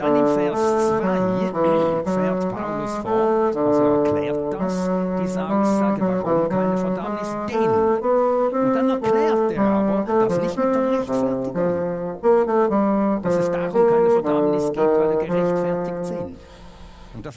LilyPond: \new Staff \with { instrumentName = "bassoon" } { \time 4/4 \tempo 4 = 118 d4 a4 fis4 e4 | fis4 gis4 a4 d4~ | d4 fis4.~ fis16 g4 fis16~ | fis16 e8 fis4 gis4 a4 b16~ |
b8. c'4 a4 g4 a16~ | a16 f8 c'4 c4 f4~ f16 | ais8 a8 g4 f4 ais4 | d4 dis4 f2 | }